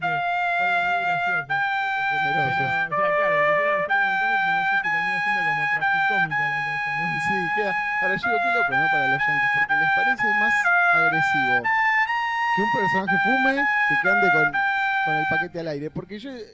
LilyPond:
\new Staff \with { instrumentName = "trumpet" } { \time 4/4 \tempo 4 = 124 f''2. g''4~ | g''2 d''2 | g''2 gis''2 | g''4 gis''2.~ |
gis''4 f''4 g''4 gis''4 | g''4 gis''4 f''4 g''4 | a''4 ais''2 g''4 | gis''4 f''4 g''2 | }